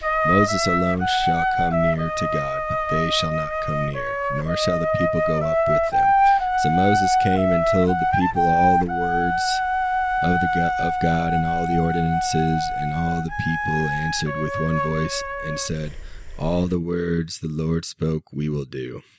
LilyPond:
\new Staff \with { instrumentName = "flute" } { \time 4/4 \tempo 4 = 122 dis''4 e''4 fis''4. e''8 | dis''1 | cis''4 dis''2 e''4 | g''4 fis''2 e''4 |
fis''8 g''16 a''16 g''4 fis''2~ | fis''1~ | fis''2. gis''4~ | gis''4 cis''2. | }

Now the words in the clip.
Moses alone shall come near to God, but they shall not come near, nor shall the people go up with them. So Moses came and told the people all the words of the of God and all the ordinances, and all the people answered with one voice and said, All the words the Lord spoke we will do.